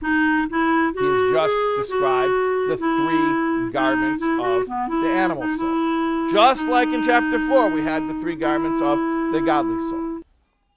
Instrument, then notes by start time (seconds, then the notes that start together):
clarinet
0.01 D#4
0.49 E4
0.93 F#4
1.39 G#4
1.88 F#4
2.78 E4
3.73 D#4
4.18 E4
4.41 F#4
4.67 B3
4.88 E4
5.37 D#4
5.56 E4
6.54 D#4
8.37 E4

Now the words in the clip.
he has just described the three garments of the animal soul. Just like in chapter 4, we had the three garments of the godly soul.